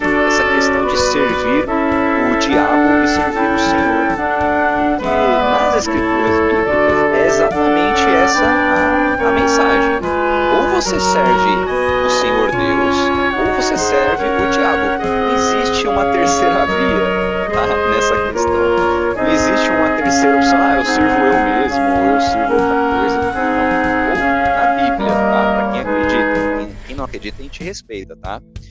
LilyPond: <<
  \new Staff \with { instrumentName = "flute" } { \time 4/4 \tempo 4 = 72 d''2 e''4 fis''4 | g''4 fis''4 e''8 d''8 cis''4 | d''8 e''8 fis''4 g''2 | gis''4 ais''4 gis''2 |
fis''2. f''4 | dis''2 cis''4 dis''4 | f''4 fis''4 f''4 fis''4~ | fis''4 f''4 dis''8. cis''16 b'4 | }
  \new Staff \with { instrumentName = "oboe" } { \time 4/4 a'4 b'4 a'2~ | a'2 b'4 a'4~ | a'4 d''2 cis''4 | b'4 ais'4 dis''4 cis''4~ |
cis''8 c''8 cis''4 dis''4 cis''4~ | cis''4 c''4 ais'4 gis'4~ | gis'2. ais'4 | gis'2 ais'4 gis'4 | }
  \new Staff \with { instrumentName = "clarinet" } { \time 4/4 fis'2 e'4 d'4 | e'4 d'4 b4 e'4 | fis'8 g'8 a'4 d'4 cis'4 | f'4 fis'2 f'4 |
fis'8 gis'8 ais'4 gis'2 | ais'4 gis'4 f'4 dis'4 | cis'4 dis'4 cis'2 | dis'4 cis'4 ais4 dis'4 | }
  \new Staff \with { instrumentName = "bassoon" } { \time 4/4 d'8 cis'8 b4 cis'4 d'4 | cis'4 d'4 gis4 a4 | d4 d'8 cis'8 b4 ais4 | gis4 fis4 b4 cis'4 |
dis'4 cis'4 c'4 cis'4 | fis4 gis4 ais4 c'4 | cis'4 c'4 cis'4 ais4 | c'4 cis'4 g4 gis4 | }
>>